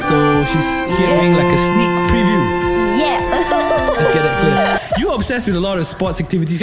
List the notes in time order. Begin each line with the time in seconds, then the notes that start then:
0.00 B3 D4 D5 G5
0.42 C4 E4 C5
0.87 F3 F4 A5
2.59 F4
3.27 E4
3.45 D4 D5
3.71 C4
3.92 A#3 A#4 G5
4.34 G3